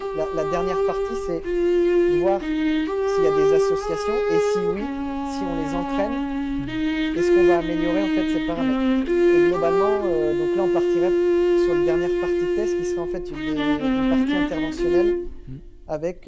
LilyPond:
\new Staff \with { instrumentName = "viola" } { \time 4/4 \tempo 4 = 126 g'2. f'4~ | f'4 dis'4 g'2 | gis'2 cis'2~ | cis'2 dis'4 f'4 |
dis'2 c'4 f'4 | g'4 f'2.~ | f'1 | dis'8 d'8 c'4 d'8 dis'8 f'4 | }